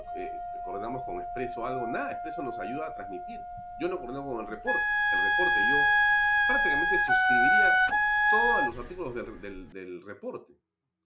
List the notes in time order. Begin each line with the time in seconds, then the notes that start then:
0.00 F5
4.65 G#5
7.08 F#5
7.89 G#5